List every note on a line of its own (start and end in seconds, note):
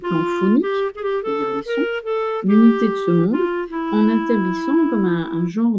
0.01 0.60 F4
0.60 0.91 G4
0.95 1.03 G#4
1.03 1.22 G4
1.22 1.63 A4
1.65 2.03 A#4
2.03 2.44 A4
2.46 3.28 G4
3.29 3.68 F4
3.68 5.52 E4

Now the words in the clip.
plan phonique, c'est-à-dire les sons, l'unité de ce monde, en établissant comme un, genre